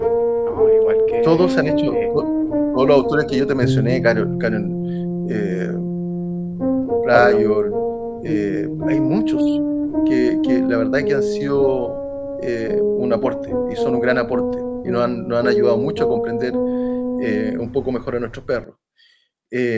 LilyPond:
\new Staff \with { instrumentName = "tuba" } { \time 4/4 \tempo 4 = 109 ais4 a4 ais8 c'8 d'8 ais8 | dis'8 d'8 c'8 ais8 gis8 c8 f4~ | f1 | c'8 ais8 gis4 ais4 dis4 |
dis'4 d'4 dis'4 c'4 | gis4 cis'2 gis4 | cis'8 b8 ais4 b4 fis4 | gis4 ais4 b2 | }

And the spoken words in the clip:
¿no? Igual que... Todos han hecho, todos los autores que yo te mencioné, Karen, Karen eh, Pryor, hay muchos que, la verdad que han sido eh, un aporte y son un gran aporte y nos han, nos han ayudado mucho a comprender eh, un poco mejor a nuestros perros.